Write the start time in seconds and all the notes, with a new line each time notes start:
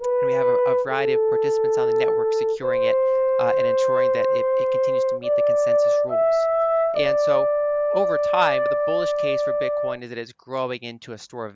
0.00 B4
0.87 A4
2.61 C5
5.22 D5
6.09 E5
6.94 D5